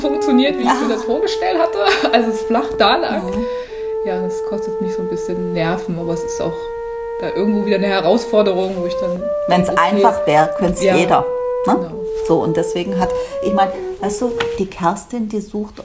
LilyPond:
\new Staff \with { instrumentName = "horn" } { \time 4/4 \tempo 4 = 131 gis'4 fis'8 gis'8 a'2~ | a'2. b'4 | a'1~ | a'4 ais'2.~ |
ais'2. c''4 | d''2.~ d''8 c''8 | b'2 a'2 | b'4 cis''4 fis'8 gis'8 ais'4 | }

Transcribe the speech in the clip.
funktioniert, wie ich mir das vorgestellt hatte, als es flach da lag. Mhm. Ja, das kostet mich so ein bisschen Nerven, aber es ist auch da irgendwo wieder eine Herausforderung, wo ich dann. Wenn es okay, einfach wäre, könnte es ja, jeder. Ne? Genau. So, und deswegen hat, ich meine, weißt du, die Kerstin, die sucht